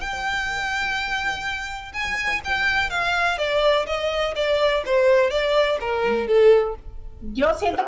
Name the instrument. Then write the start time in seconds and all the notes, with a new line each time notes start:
violin
0.00 G5
1.93 G#5
2.44 G5
2.89 F5
3.38 D5
3.86 D#5
4.35 D5
4.85 C5
5.30 D5
5.80 A#4
6.27 A4